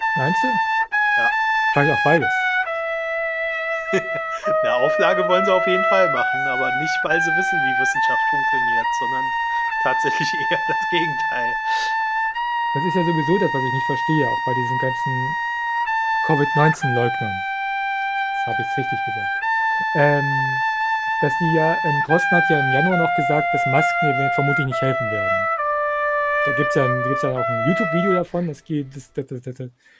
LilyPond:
\new Staff \with { instrumentName = "trumpet" } { \time 4/4 \tempo 4 = 68 a''4 gis''8 a''8 gis''8 fis''8 e''4~ | e''4 dis''4 e''4 fis''4 | g''4 a''4 ais''4 a''4~ | a''2 ais''2~ |
ais''2 a''4 g''4~ | g''2 a''2~ | a''4 g''4 f''2 | e''4 d''2 e''4 | }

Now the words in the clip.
Meinst du? Ja. Vielleicht auch beides. Eine Auflage wollen sie auf jeden Fall machen, aber nicht, weil sie wissen, wie Wissenschaft funktioniert, sondern tatsächlich eher das Gegenteil. Das ist ja sowieso das, was ich nicht verstehe, auch bei diesen ganzen Covid-19-Leugnern. Das habe ich es richtig gesagt. Ähm, dass die ja, ähm, Drosten hat ja im Januar noch gesagt, dass Masken vermutlich nicht helfen werden. Da gibt es ja, gibt's ja auch ein YouTube-Video davon. Das geht, das, das, das,